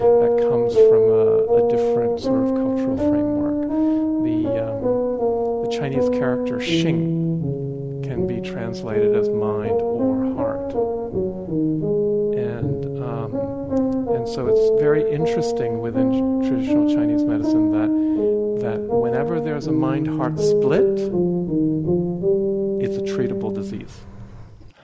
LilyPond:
\new Staff \with { instrumentName = "tuba" } { \time 4/4 \tempo 4 = 81 ais4 a4 ais4 c'4 | d'4 dis'4 cis'8 b8 ais4 | b4 e4 cis4 fis4 | gis4 ais8 c'8 cis'8 ais8 fis8 dis8 |
gis4 cis4 cis'8 c'8 ais8 a8~ | a8 ais4 c'4 d'4 dis'8~ | dis'8 gis4 ais4 dis4 gis8 | g8 f8 dis8 f8 g2 | }